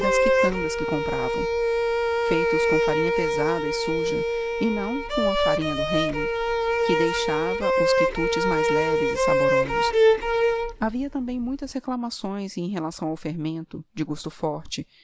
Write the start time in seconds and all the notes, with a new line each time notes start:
0.00 C5
0.52 A#4
5.09 D5
5.61 D#5
6.13 A#4
7.60 C5
8.14 A#4
9.15 C5
9.68 A#4
9.92 A4
10.21 A#4